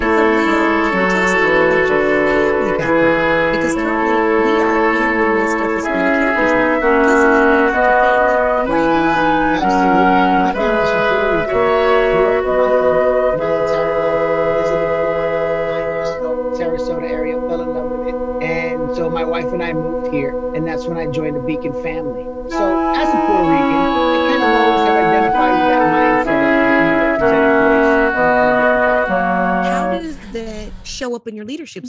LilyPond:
<<
  \new Staff \with { instrumentName = "flute" } { \time 4/4 \tempo 4 = 64 cis''2 b'2 | cis''2~ cis''16 e''4.~ e''16~ | e''16 dis''4 gis''4 fis''4 e''8.~ | e''4~ e''16 dis''4 e''4.~ e''16~ |
e''4~ e''16 fis''2~ fis''8.~ | fis''1 | gis''2 fis''2 | e''2 dis''4 cis''4 | }
  \new Staff \with { instrumentName = "oboe" } { \time 4/4 a'2. gis'4 | a'2~ a'16 gis'4 fis'8.~ | fis'4~ fis'16 b'4 ais'4 b'8.~ | b'16 cis''4 b'2~ b'8.~ |
b'1~ | b'1~ | b'4 cis''2 b'8 a'8 | gis'4 fis'2. | }
  \new Staff \with { instrumentName = "clarinet" } { \time 4/4 e'4 fis'2 e'4~ | e'2~ e'8. dis'8 cis'8.~ | cis'16 b4 e'8 dis'8 cis'4 gis'8.~ | gis'16 fis'2 gis'4.~ gis'16~ |
gis'4~ gis'16 dis'2~ dis'8.~ | dis'1 | e'2. dis'4 | e'4 cis'4 b4 ais4 | }
  \new Staff \with { instrumentName = "bassoon" } { \time 4/4 a8 gis8 fis8 e8 d4 e4 | a2~ a16 cis'8 b8 ais8.~ | ais16 b4 e4 fis4 gis8.~ | gis16 ais4 b4 e4.~ e16~ |
e4~ e16 b2~ b8.~ | b1 | e'8 dis'8 cis'8 b8 a4 b4 | cis'4 ais4 b4 fis4 | }
>>